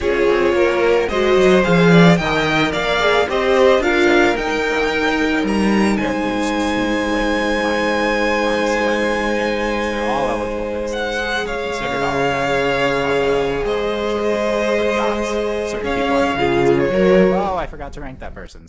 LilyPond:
<<
  \new Staff \with { instrumentName = "violin" } { \time 4/4 \tempo 4 = 110 cis''2 dis''4 f''4 | g''4 f''4 dis''4 f''4 | g''2 ais''4 gis''4~ | gis''1~ |
gis''1 | fis''4 f''2.~ | f''4 dis''2.~ | dis''4 f''4.~ f''16 cis''4~ cis''16 | }
  \new Staff \with { instrumentName = "violin" } { \time 4/4 gis'4 ais'4 c''4. d''8 | dis''4 d''4 c''4 ais'4~ | ais'2. c''4~ | c''1~ |
c''1~ | c''4 cis''2.~ | cis''4 c''2.~ | c''4 cis''4 gis'4 ais'4 | }
  \new Staff \with { instrumentName = "viola" } { \time 4/4 f'2 fis'4 gis'4 | ais'4. gis'8 g'4 f'4 | dis'1~ | dis'1~ |
dis'1~ | dis'8 gis'2.~ gis'8~ | gis'1~ | gis'2 f'4 fis'4 | }
  \new Staff \with { instrumentName = "cello" } { \time 4/4 cis'8 c'8 ais4 gis8 fis8 f4 | dis4 ais4 c'4 d'4 | dis'2 g4 gis4~ | gis1~ |
gis1~ | gis4.~ gis16 cis2~ cis16~ | cis4 gis2.~ | gis4 cis'4 cis4 fis4 | }
>>